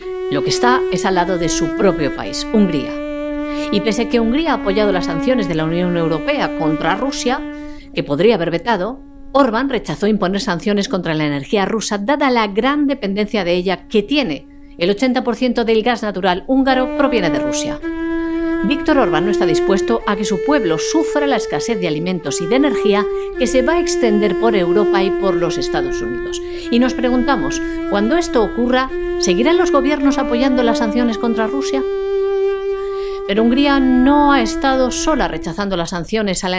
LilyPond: \new Staff \with { instrumentName = "viola" } { \time 4/4 \tempo 4 = 54 fis'4 e'4 d'2 | cis'4 d'2 cis'4~ | cis'1~ | cis'2. d'4 |
e'4 f'4 a'2 | g'4 f'2. | e'2 f'4 d'4 | g'2 e'2 | }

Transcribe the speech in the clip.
lo que está es al lado de su propio país, Hungría. Y pese a que Hungría ha apoyado las sanciones de la Unión Europea contra Rusia, que podría haber vetado, Orbán rechazó imponer sanciones contra la energía rusa dada la gran dependencia de ella que tiene el 80% del gas natural húngaro proviene de Rusia. Víctor Orbán no está dispuesto a que su pueblo sufra la escasez de alimentos y de energía que se va a extender por Europa y por los Estados Unidos. Y nos preguntamos, cuando esto ocurra, ¿seguirán los gobiernos apoyando las sanciones contra Rusia? Pero Hungría no ha estado sola rechazando las sanciones a la